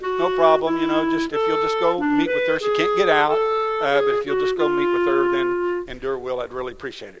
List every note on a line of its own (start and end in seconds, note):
0.00 0.63 F#4
0.63 1.29 E4
1.30 1.96 A4
1.97 2.26 D4
2.26 2.58 B4
2.60 3.25 G#4
3.27 3.90 A4
3.90 4.22 G#4
4.26 4.56 F#4
4.56 5.86 F4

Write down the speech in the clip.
no problem. You know, just if you'll just go meet with her. She can't get out, uh, but if you'll just go meet with her, then her will, I'd really appreciate it.